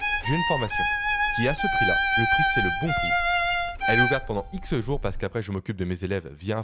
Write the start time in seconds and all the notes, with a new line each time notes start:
0.00 G#5
0.23 A#5
0.69 G#5
1.56 G5
2.87 F5
3.80 G5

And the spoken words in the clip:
j'ai une formation qui est à ce prix-là. Le prix, c'est le bon prix. Elle est ouverte pendant X jours parce qu'après, je m'occupe de mes élèves via un